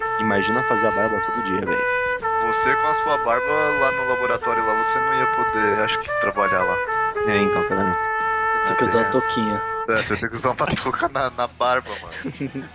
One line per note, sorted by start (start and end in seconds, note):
0.00 1.65 A4
1.66 2.21 B4
2.22 3.30 A4
3.30 4.40 B4
4.41 6.07 A4
6.07 6.34 D5
6.35 6.59 C#5
6.59 6.86 B4
6.87 7.14 A4
7.15 7.70 G#4
7.70 9.90 A4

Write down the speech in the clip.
Imagina fazer a barba todo dia, velho. Você com a sua barba lá no laboratório lá, você não ia poder, acho que, trabalhar lá. É, então, tá vendo? Tem que usar a touquinha. É, você tem que usar uma touca na, na barba, mano.